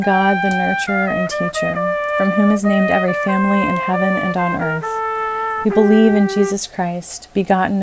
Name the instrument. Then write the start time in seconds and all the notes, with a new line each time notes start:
trumpet
0.00 G5
0.86 F5
1.07 D#5
1.30 D5
1.53 D#5
1.74 D5
2.63 D#5
3.07 D5
3.28 C5
3.92 D5
4.37 C5
4.59 A#4
4.81 A4
5.70 G4